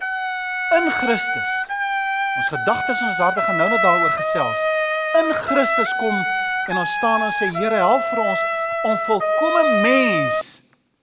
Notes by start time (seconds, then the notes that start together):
0.00 F#5
1.68 G5
2.53 F#5
3.36 E5
4.16 D#5
5.46 E5
5.85 F#5
6.69 G#5
7.54 E5
9.19 D#5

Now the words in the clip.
In Christus. Ons gedagtes en ons harte gaan nou net daaroor gesels. In Christus kom en ons staan en sê Here help vir ons om volkomme mens